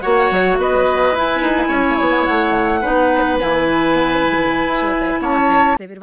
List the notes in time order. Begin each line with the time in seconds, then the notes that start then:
0.00 A#3 F#4 C#5 F#5
0.30 F#3
0.57 B3 B4 D#5
1.11 E4
1.18 G#5
1.41 D#4
1.68 C#4 C#5
1.99 B3
2.24 A3 F#5
2.81 B3 D#4 B4
3.39 E3 E4 G#5
4.66 E4
5.21 C#4 C#5 A5